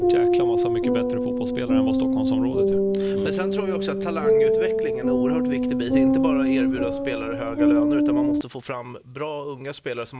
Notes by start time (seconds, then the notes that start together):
0.00 F4
0.82 B3
1.67 C4
2.52 G3
4.21 A3
5.02 B3
5.89 C4
6.76 C#4
7.56 D4